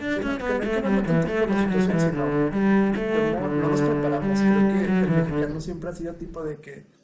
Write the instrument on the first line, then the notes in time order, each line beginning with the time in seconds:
cello
0.00 D4
0.22 C#4
0.40 B3
0.64 A3
0.83 G3
1.06 E3
1.27 A3
1.48 G3
1.68 F#3
1.92 E3
2.12 D3
2.52 G3
2.95 A3
3.38 D3
4.21 G3
4.86 F#3
5.07 E3
5.29 D3